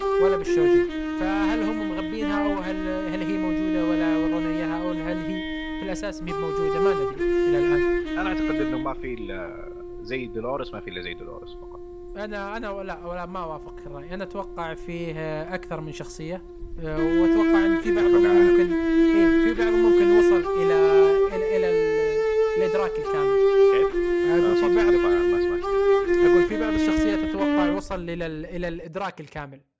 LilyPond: \new Staff \with { instrumentName = "viola" } { \time 4/4 \tempo 4 = 69 g'8 f'8 dis'4. d'8 dis'4~ | dis'2.~ dis'16 g'8.~ | g'16 f'4 dis'4 f'4.~ f'16~ | f'1~ |
f'2.~ f'8 e'8~ | e'8 f'4 e'4 f'4 g'8~ | g'8 a'2 g'4 f'8~ | f'4. g'8 f'8 dis'4 d'8 | }